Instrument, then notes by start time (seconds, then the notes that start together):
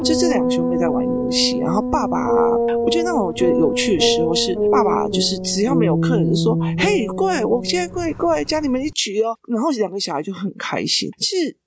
tuba
0.00 B3
2.24 A#3
3.39 B3
3.98 A#3
4.54 G#3
5.10 F#3
5.67 E3
6.77 F#3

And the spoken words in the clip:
就这两兄妹在玩游戏，然后爸爸，我觉得那种我觉得有趣的时候是爸爸，就是只要没有客人就说：“嘿，过来，我现在过来过来，家里面一局哦。”然后两个小孩就很开心，是。